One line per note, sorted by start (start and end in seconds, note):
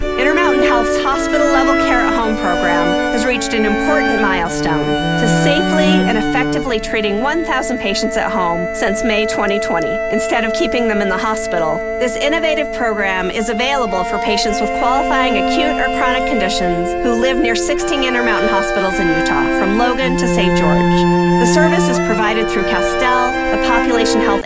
0.00 1.11 D4
0.00 1.12 F#4
0.00 13.88 A4
0.00 1.11 D5
1.11 2.22 C#4
1.11 2.23 E4
1.11 2.22 E5
2.22 3.33 B3
2.22 3.31 D4
2.22 3.33 F#5
3.31 4.45 A3
3.31 4.42 C#4
3.31 4.44 G5
4.44 5.00 D3
4.44 6.65 D4
4.44 6.66 F#5
5.00 5.55 E3
5.55 6.11 F#3
6.12 6.67 D3
6.65 17.77 A3
6.65 14.43 C#4
6.65 13.33 E5
13.34 17.77 F5
13.88 14.43 A#4
14.46 16.67 C4
14.46 17.78 C5
16.67 18.89 F4
17.77 18.88 A#3
17.77 18.89 D5
17.77 19.98 G5
18.89 20.00 C4
18.89 20.00 E4
18.89 21.68 C5
19.98 22.22 F3
19.98 23.32 F4
19.98 22.20 A5
21.68 21.95 D5
21.95 22.21 E5
22.21 23.33 A#3
22.21 23.32 D5
22.21 24.41 G5
23.32 24.41 C4
23.32 24.41 E4
23.32 23.87 C5
23.89 24.41 A#4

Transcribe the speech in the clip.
Intermountain Health's hospital level care at home program has reached an important milestone to safely and effectively treating 1,000 patients at home since May 2020, instead of keeping them in the hospital. This innovative program is available for patients with qualifying acute or chronic conditions who live near 16 Intermountain hospitals in Utah, from Logan to St. George. The service is provided through Castell, the population health